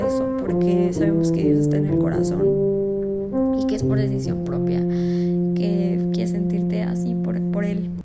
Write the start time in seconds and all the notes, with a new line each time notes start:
0.00 C4
0.46 F3
0.95 E3
1.40 D3
1.88 E3
2.14 F3
2.37 G3
3.32 C4
3.80 C3
4.24 F3